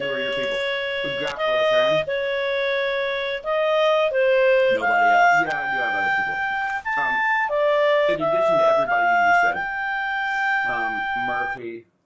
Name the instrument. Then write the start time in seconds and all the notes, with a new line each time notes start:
clarinet
0.00 C#5
1.36 D#5
2.06 C#5
3.43 D#5
4.11 C5
4.80 F5
5.45 G5
6.84 A5
7.49 D5
8.19 E5
8.86 F5
9.53 G5